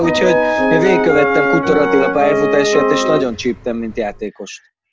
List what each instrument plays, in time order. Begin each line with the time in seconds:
0.00 tuba B3, trombone D#4, horn B4, trumpet D#5
0.27 trumpet G#5
0.57 tuba C4, horn G#4
0.82 trumpet F#5
1.08 trombone C#4, tuba C#4, trumpet F5
1.62 tuba F#3, horn A#4, trumpet F#5
2.16 tuba G#3, horn G#4, trumpet D#5
2.70 trombone C4
3.01 horn F#4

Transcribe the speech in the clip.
úgyhogy én végigkövettem Kutor Attila pályafutását, és nagyon csíptem, mint játékos.